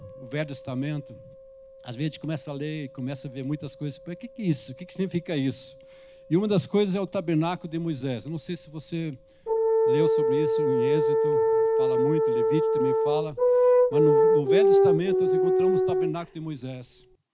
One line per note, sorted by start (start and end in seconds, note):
0.00 9.44 C5
9.46 13.35 A4
13.37 13.91 B4
13.91 14.45 A4
14.45 15.01 G4
15.04 16.15 F#4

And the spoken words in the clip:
o Velho Testamento. Às vezes a gente começa a ler e começa a ver muitas coisas. O que é isso? O que significa isso? E uma das coisas é o tabernáculo de Moisés. Eu não sei se você leu sobre isso em Êxodo, fala muito, Levite também fala. Mas no Velho Testamento nós encontramos o tabernáculo de Moisés.